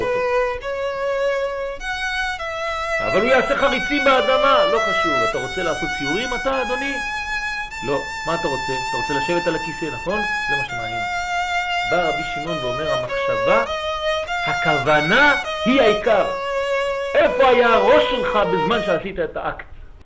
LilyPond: \new Staff \with { instrumentName = "violin" } { \time 4/4 \tempo 4 = 101 b'4 cis''2 fis''4 | e''2 fis''4 d''4 | e''4 fis''2 gis''4~ | gis''4 a''2.~ |
a''4 gis''4 f''2~ | f''4 dis''4 cis''4 dis''4 | f''4 fis''4 dis''4 cis''4~ | cis''4 b'2 ais'8 dis''8 | }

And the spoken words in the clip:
אותו. אבל הוא יעשה חריצים באדמה, לא חשוב. אתה רוצה לעשות ציורים אתה, אדוני? לא. מה אתה רוצה? אתה רוצה לשבת על הכיסא, נכון? זה מה שמעניין אותי. בא רבי שמעון ואומר, המחשבה, הכוונה היא העיקר. איפה היה הראש שלך בזמן שעשית את האקט?